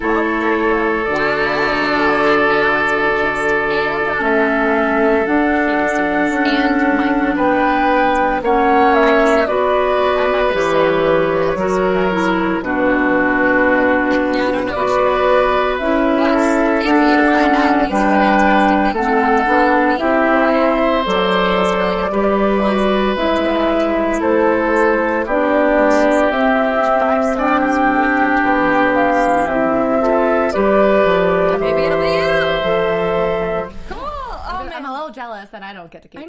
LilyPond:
<<
  \new Staff \with { instrumentName = "flute" } { \time 4/4 \tempo 4 = 57 cis''4 d''2. | e''4 fis''2 g''4 | fis''8 e''8 d''4 cis''2 | b'2 d''4 e''4 |
fis''4 g''4 fis''4 e''4 | d''2 e''4 c''4 | d''4 e''4 g''4. f''8 | e''4 d''4 e''2 | }
  \new Staff \with { instrumentName = "oboe" } { \time 4/4 a'1~ | a'2. b'4 | cis''4 b'2 ais'4 | fis'2 b'4. a'8~ |
a'4 b'4 a'4 g'8 c''8~ | c''4 b'2 a'4 | g'2 d''16 g'4.~ g'16~ | g'8 a'8 b'4 c''2 | }
  \new Staff \with { instrumentName = "clarinet" } { \time 4/4 e'4 fis'2. | cis'4 d'2. | cis'4 fis'4 g'4 fis'8 e'8 | d'2 fis'4 e'4 |
d'8 cis'8 d'4 c'8 d'8 e'4 | a'4 g'8 fis'8 e'2 | d'4 c'4 d'2 | e'8 f'8 g'2 a'4 | }
  \new Staff \with { instrumentName = "bassoon" } { \time 4/4 a4 d2. | a4 d'4 cis'4 b4 | ais4 b4 e4 fis4 | b,2 b4 cis'4 |
d'4 g4 a8 b8 c'4 | fis4 g4 gis4 a4 | b4 c'2 b4 | c'4 g8 f8 e4 f4 | }
>>